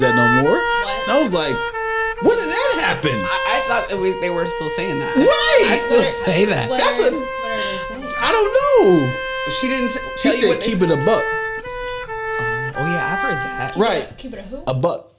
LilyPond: \new Staff \with { instrumentName = "oboe" } { \time 4/4 \tempo 4 = 139 a'4 ais'4 c''4 ais'4 | a'4 ais'2 c''4~ | c''4 ais'2.~ | ais'1~ |
ais'8 c''2 d''4 c''8~ | c''1~ | c''4 a'2 b'4 | a'4. g'2~ g'8 | }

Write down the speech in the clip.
that no more. What? And I was like, when did that happen? I, I thought that we, they were still saying that. Right. I still What are- say that. What That's are, a- what are they saying? I don't know. She didn't say, She tell you said, what they keep said. it a buck. Oh, yeah, I've heard that. Right, Keep it a who? a buck.